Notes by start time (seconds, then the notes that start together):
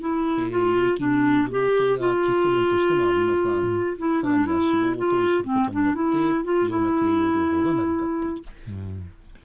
0.00 E4
0.50 F4
0.98 D4
1.50 G4
1.99 F4
3.98 E4
4.22 D4
4.45 E4
4.97 F4
5.43 C4
5.72 D4
5.94 E4
6.44 F4
6.69 E4